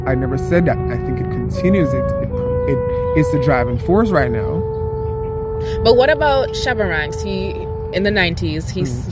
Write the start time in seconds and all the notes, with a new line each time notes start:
0.00 F#4
1.52 C#5
2.30 B4
3.79 A4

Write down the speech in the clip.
I never said that. I think it continues. It it it is the driving force right now. But what about Shabba Ranks? He in the nineties he Mm.